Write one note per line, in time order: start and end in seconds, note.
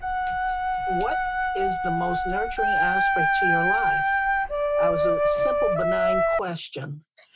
0.00 2.55 F#5
2.55 4.46 G5
4.49 5.75 D5
5.75 6.39 E5